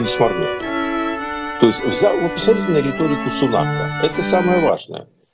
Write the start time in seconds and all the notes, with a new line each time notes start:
0.00 B3 F#4 B4 D5
0.59 C#4 E4 A4 E5
1.18 D4 F#5
1.78 B3 B4
2.36 G3 E5
2.95 A3 C#4 A4
3.54 D3 D4 F#5
4.12 G3 B4 G5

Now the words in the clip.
не сморгнет. То есть, вы посмотрите на риторику Сунака. Это самое важное.